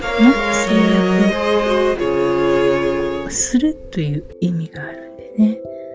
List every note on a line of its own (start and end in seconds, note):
0.00 0.33 A#3
0.00 1.32 A#4
0.00 1.30 C#5
0.00 0.66 F5
0.33 0.66 G#3
0.66 1.28 F#3
0.66 1.98 D#5
1.28 1.94 G#3
1.28 1.65 G#4
1.28 1.96 C5
1.66 1.96 F#4
1.96 3.32 C#3
1.96 3.28 F4
1.96 3.30 G#4
1.96 3.30 C#5